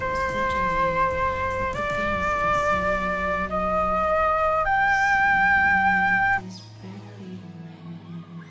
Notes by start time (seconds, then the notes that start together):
0.00 C5
1.74 D5
3.49 D#5
4.64 G5